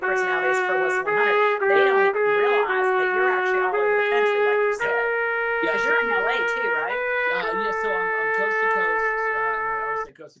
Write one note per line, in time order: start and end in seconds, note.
0.02 1.06 F#4
1.06 1.59 G#4
1.60 2.14 G4
2.14 2.67 G#4
2.68 3.72 F#4
3.72 4.78 G#4
4.79 6.88 A#4
6.88 7.41 B4
7.42 10.08 A4